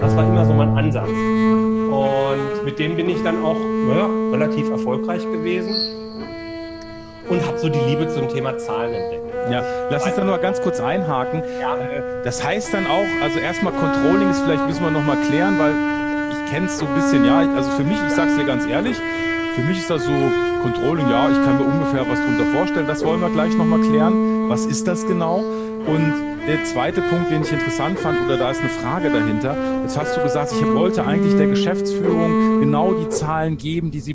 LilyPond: \new Staff \with { instrumentName = "double bass" } { \time 4/4 \tempo 4 = 58 a,4 a4 gis4 a4~ | a2 e'4 ais4~ | ais4 b2.~ | b16 e'4 cis'4 d'4.~ d'16~ |
d'16 cis'4 d'4 e'4 f'8.~ | f'16 cis'4 d'4 a4.~ a16~ | a4 d'8 e'8 f'8 e'8 f'8 e'8 | d'8 c'8 b8 a8 g4 a4 | }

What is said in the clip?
Das war immer so mein Ansatz. Und mit dem bin ich dann auch naja, relativ erfolgreich gewesen und habe so die Liebe zum Thema Zahlen entdeckt. ja, lass uns dann mal ganz kurz einhaken. Ja. Äh, das heißt dann auch, also erstmal Controlling ist vielleicht müssen wir noch mal klären, weil ich kenne es so ein bisschen, ja, also für mich, ich ja. sag's dir ganz ehrlich, für mich ist das so Controlling, ja, ich kann mir ungefähr was drunter vorstellen. Das wollen wir gleich noch mal klären. Was ist das genau? Mhm. Und der zweite Punkt, den ich interessant fand, oder da ist eine Frage dahinter. Jetzt hast du gesagt, ich wollte eigentlich der Geschäftsführung genau die Zahlen geben, die sie